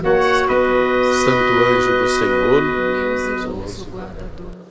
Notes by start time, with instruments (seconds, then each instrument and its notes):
0.00 tuba A#3, clarinet F#4, trumpet C#5, oboe F#5
0.48 tuba B3, trumpet B4, oboe D#5